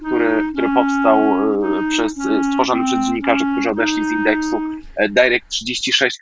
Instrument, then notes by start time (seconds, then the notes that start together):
clarinet
0.00 D#4
0.52 C#4
1.58 D#4
2.15 C#4
2.67 C4
3.18 C#4
3.73 D#4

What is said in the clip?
który, który powstał e, przez, e, stworzony przez dziennikarzy, którzy odeszli z indeksu. E, Direct 36,